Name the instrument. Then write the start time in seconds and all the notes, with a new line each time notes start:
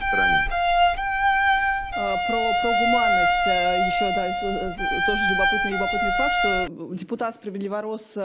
violin
0.00 G5
0.50 F5
0.96 G5
1.91 F5
4.77 G5
5.71 F5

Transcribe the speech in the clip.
стороне. А, про, про гуманность э, еще, да, э, тоже любопытный, любопытный факт, что депутат Справедливорос